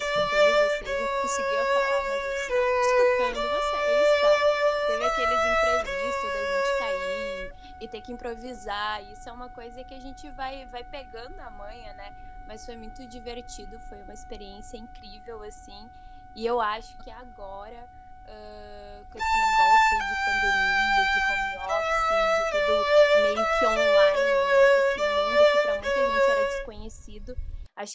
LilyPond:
\new Staff \with { instrumentName = "violin" } { \time 4/4 \tempo 4 = 72 d''4 cis''2 b'4 | d''2 e''4 cis''4~ | cis''4 fis''2.~ | fis''1~ |
fis''1~ | fis''2. a''4 | g''2 e''4 d''4 | e''8 d''8 cis''4 d''4 cis''4 | }